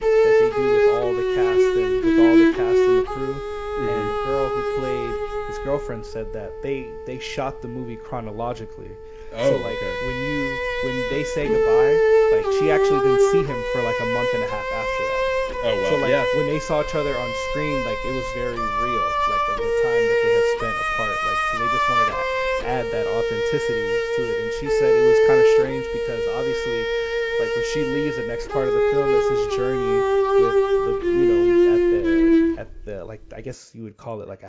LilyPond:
\new Staff \with { instrumentName = "viola" } { \time 4/4 \tempo 4 = 59 a'8 gis'8 fis'4 e'8 fis'8 gis'4~ | gis'2 a'2~ | a'4~ a'16 b'2 a'8.~ | a'16 g'4 b'4 c''4 b'8.~ |
b'16 c''2 d''4 ais'8.~ | ais'16 dis''4 d''8 c''8 ais'4.~ ais'16~ | ais'16 a'4 ais'2~ ais'8. | gis'4 g'4. f'4 e'8 | }